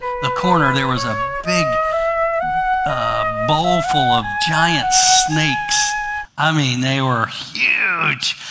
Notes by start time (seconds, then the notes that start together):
0.00 B4
0.95 C#5
1.44 D#5
1.92 E5
2.40 F#5
2.87 D#5
3.62 E5
3.84 F#5
4.21 G#5
4.80 F#5
5.29 G#5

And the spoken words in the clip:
the corner, there was a big uh, bowl full of giant snakes. I mean, they were huge.